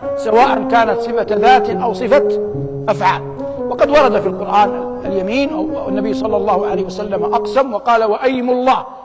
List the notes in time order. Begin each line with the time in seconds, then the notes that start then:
0.01 C#4
0.44 C4
0.84 A#3
1.27 G#3
1.69 F#3
2.08 G#3
2.53 C#3
3.37 C#4
3.57 B3
3.79 A#3
3.98 G#3
4.23 F#3
4.60 B3
5.04 C#4
5.45 D#4
5.68 C#4
5.86 C4
6.28 A#3
6.49 G#3
6.71 F#3
7.13 G#3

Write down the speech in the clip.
سواء كانت صفة ذات أو صفة أفعال. وقد ورد في القرآن اليمين أو النبي صلى الله عليه وسلم أقسم وقال وأيم الله